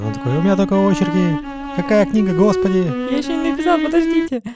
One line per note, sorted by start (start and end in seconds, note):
0.01 0.72 C#4
0.73 1.43 D4
1.43 2.14 C#4
2.15 2.85 F#4
2.85 3.21 B3
3.23 3.57 C#4
3.57 3.93 D#4
3.93 4.28 E4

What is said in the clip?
он такой, у меня только очерки, какая книга, господи. Я еще не написал, подождите.